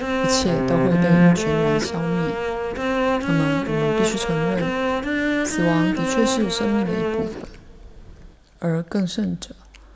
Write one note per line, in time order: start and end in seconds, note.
0.00 0.45 C4
0.45 0.91 C3
0.91 1.36 F3
1.36 1.82 A3
1.84 2.75 A#3
2.76 3.21 C4
3.21 3.66 C#4
3.66 4.11 A3
4.11 4.57 A#3
4.60 5.03 C4
5.03 5.49 D4
5.49 5.95 D#4
5.95 6.41 C4
6.41 6.86 A#3
6.86 7.32 A3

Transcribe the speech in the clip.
一切都会被全然消灭。那么我们必须承认，死亡的确是生命的一部分。而更甚者，